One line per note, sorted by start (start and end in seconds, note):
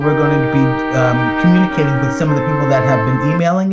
0.00 1.14 D#3
0.00 3.39 D#4
0.00 2.25 G4
0.00 2.26 A#4
1.14 1.69 D#4
1.69 2.25 C#4
2.26 3.39 C4
2.26 3.39 A4
2.26 3.39 C5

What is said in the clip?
we're going to be um, communicating with some of the people that have been emailing